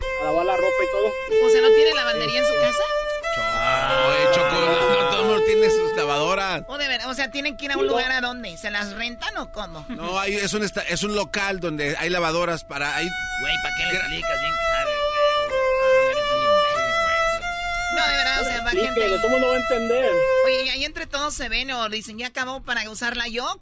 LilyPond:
\new Staff \with { instrumentName = "violin" } { \time 4/4 \tempo 4 = 93 c''2 a'4 d''4~ | d''4 e''4 c''4 b'4 | a'2 e''2~ | e''1~ |
e''1 | fis''2 e''4 d''4 | c''4 d''4 e''4 f''4~ | f''4 e''2 c''4 | }